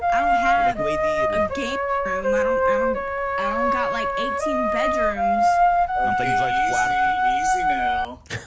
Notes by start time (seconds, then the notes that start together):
0.00 F5
0.75 D#5
1.49 C#5
2.23 C5
2.94 C#5
4.39 D#5
5.15 F5
5.86 F#5